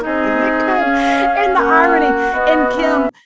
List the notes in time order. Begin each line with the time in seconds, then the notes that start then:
0.00 C4 D#4 G#4 D#5
0.77 C#4 F5
1.55 A#3 F#4 F#5
2.32 B3 D#5
2.73 C#4 E5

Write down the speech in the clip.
Mhm. It could. And the irony. And Kim,